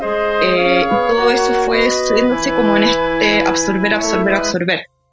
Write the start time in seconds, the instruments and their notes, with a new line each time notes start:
0.00 bassoon G#3, clarinet G#4, oboe C5, flute D#5
0.56 bassoon C#4, oboe C#5, flute F5
0.88 bassoon B3
1.15 bassoon A#3, clarinet F#4, flute F#5
1.70 bassoon B3, oboe B4, flute D#5
2.28 bassoon E3, clarinet E4, flute G#5
3.95 oboe C#5, flute E5
4.02 bassoon A3
4.25 bassoon G#3, oboe B4